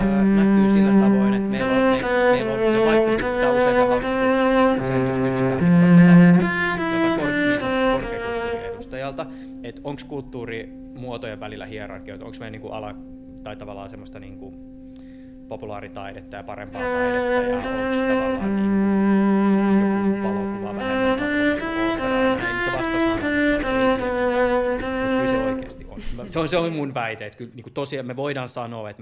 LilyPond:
\new Staff \with { instrumentName = "cello" } { \time 4/4 \tempo 4 = 75 g2 c'8 b8 a4 | b4 c'4 c4 f4 | f'8 e'8 d'8 c'8 ais4 c'4~ | c'1~ |
c'1~ | c'4 b4 c'4 g4~ | g2 c'8 d'8 e'8 c'8 | f'8 e'8 d'8 c'8 b4 c'4 | }